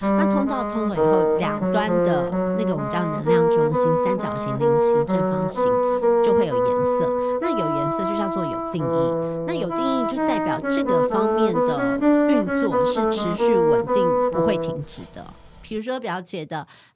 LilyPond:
\new Staff \with { instrumentName = "bassoon" } { \time 4/4 \tempo 4 = 130 g4 gis4 dis4 gis8 fis8 | f4 fis4 gis4 ais4 | b4 gis4 ais4 fis4 | b4 ais4 b2 |
e'2. e4~ | e4 e'4 dis'4 cis'8 b8 | a4 b8 cis'8 d'4 cis'8 b8 | a8 gis8 ais4 b4 e4 | }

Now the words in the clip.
那通道通了以后，两端的那个我们叫能量中心，三角形、菱形、正方形。就会有颜色，那有颜色就叫做有定义，那有定义就代表这个方面的运作是持续稳定，不会停止的。比如说表姐的